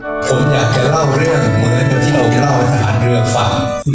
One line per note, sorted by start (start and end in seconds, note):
0.00 0.97 D3
0.00 1.45 A3
0.00 0.95 F#4
0.00 0.96 D5
0.96 1.90 C#4
0.96 2.87 A4
0.96 1.91 E5
1.45 1.92 E4
1.90 2.86 D4
1.90 2.39 D4
1.90 2.88 F#5
2.39 2.87 C#4
2.86 3.82 G#3
2.86 3.82 B3
2.86 3.82 B4
2.86 3.35 E5
3.36 3.82 D5